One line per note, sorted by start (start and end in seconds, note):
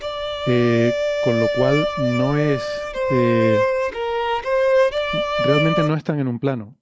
0.00 2.93 D5
2.93 3.91 C5
3.93 4.43 A#4
4.44 4.91 C5
4.91 5.89 D5